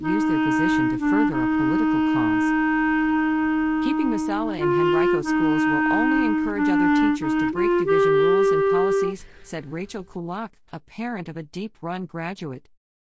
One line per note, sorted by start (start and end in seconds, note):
0.00 0.98 D#4
0.98 1.30 D4
1.30 4.56 D#4
4.57 5.21 F4
5.21 6.52 D#4
6.53 7.18 D4
7.18 7.51 D#4
7.52 7.84 F4
7.84 9.15 G4